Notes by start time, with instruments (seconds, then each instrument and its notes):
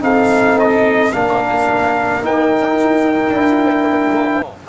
0.00 tuba C4, trombone D#4, horn A4, trumpet F5
0.59 trumpet D#5
1.12 tuba A#3, trombone D4, horn A#4, trumpet F5
2.22 trombone D#4, tuba D#4, trumpet G5
3.33 tuba D4, trombone E4